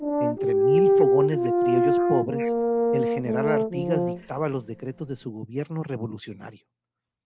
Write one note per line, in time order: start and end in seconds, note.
0.00 0.36 D4
0.37 1.31 G4
1.31 2.26 F4
2.26 3.22 A#3
3.24 3.70 A3
3.70 4.18 F3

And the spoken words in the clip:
entre mil fogones de criollos pobres, el general Artigas dictaba los decretos de su gobierno revolucionario.